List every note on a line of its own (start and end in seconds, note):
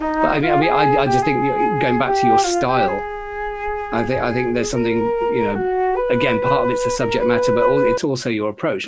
0.00 0.39 D#4
0.42 0.61 F4
0.61 1.02 G#4
1.05 1.21 G4
1.21 2.03 G#4
2.05 2.43 G4
2.43 2.63 F4
2.67 2.87 G4
2.87 4.72 G#4
4.73 5.54 A#4
5.54 5.95 F#4
5.95 6.98 B4
6.99 7.19 A#4
7.19 7.98 B4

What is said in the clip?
But I mean, I mean, I, I just think going back to your style, I think I think there's something you know. Again, part of it's the subject matter, but it's also your approach.